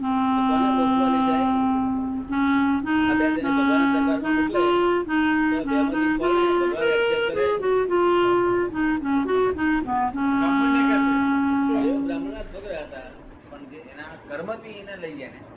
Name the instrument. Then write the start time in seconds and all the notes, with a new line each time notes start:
clarinet
0.00 C4
2.28 C#4
2.83 D#4
3.40 C#4
4.21 D#4
4.51 F4
5.05 D#4
5.63 C#4
5.91 D#4
6.19 F4
6.77 A#4
7.33 G#4
7.59 F#4
7.87 F4
8.70 D#4
9.00 C#4
9.25 F#4
9.54 D#4
9.83 B3
10.12 C#4